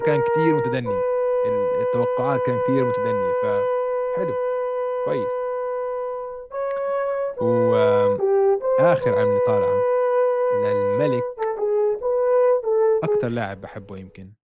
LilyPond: \new Staff \with { instrumentName = "horn" } { \time 4/4 \tempo 4 = 145 ais'2 b'2~ | b'1~ | b'1~ | b'2.~ b'8. cis''16~ |
cis''4.~ cis''16 b'2 g'16~ | g'8. c''4 b'2~ b'16~ | b'2.~ b'8 a'8 | gis'4 b'4. a'4 gis'8 | }